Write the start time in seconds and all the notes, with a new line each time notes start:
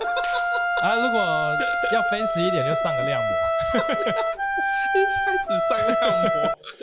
0.00 F5
2.17 E5
4.36 G5
5.45 E5